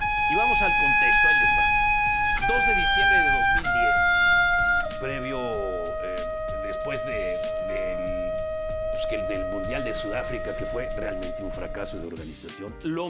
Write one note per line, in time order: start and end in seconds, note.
0.00 2.40 G#5
2.41 3.61 G5
3.63 4.83 F5
4.83 12.03 D#5